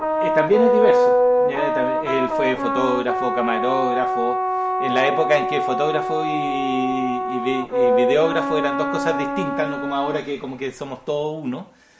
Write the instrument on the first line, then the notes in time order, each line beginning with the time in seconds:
trombone
0.00 D#4
0.51 B3
1.57 D#4
2.05 E4
2.29 D#4
2.55 C#4
3.06 F#4
7.69 B3
8.18 C#4